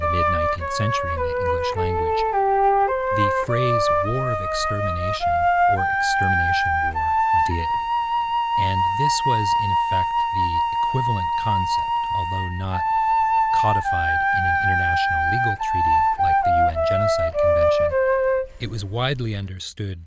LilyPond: \new Staff \with { instrumentName = "flute" } { \time 4/4 \tempo 4 = 104 d''4 cis''4 b'4 a'4 | g'4 c''4 d''4 dis''4~ | dis''4 f''4 g''2 | a''4 ais''2.~ |
ais''1~ | ais''2 a''2 | g''2. a''4 | g''8 f''8 e''4 d''4 c''4 | }